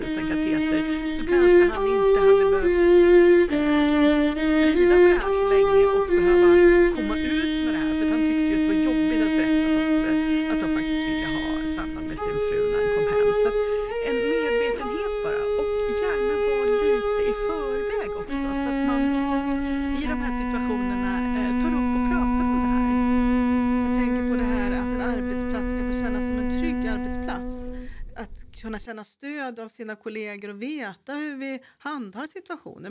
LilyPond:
\new Staff \with { instrumentName = "viola" } { \time 4/4 \tempo 4 = 69 dis'4. f'8 g'4 f'4 | d'4 dis'8 f'8 g'4 f'4 | dis'1~ | dis'2 gis'2 |
ais'4 gis'2.~ | gis'4 cis'2 b4~ | b1~ | b1 | }